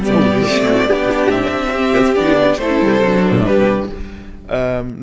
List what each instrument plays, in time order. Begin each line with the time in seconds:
0.00 cello G3, viola B3, violin G4 D5
0.47 cello A3, viola C4
0.66 violin F#4
0.88 cello B3, viola D4, violin G4
1.29 cello C4, violin E5
1.67 violin F#4 G4
1.76 viola C4
2.15 cello B3, viola D4, violin D5
2.57 cello A3, viola E4, violin A4 C5
2.80 cello G3
3.01 cello F#3, viola D4
3.44 cello G3, violin G4 B4